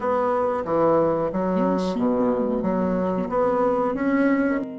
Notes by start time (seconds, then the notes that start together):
0.00 B3
0.64 E3
1.32 F#3
1.98 B2
2.62 F#3
3.29 B3
3.94 C#4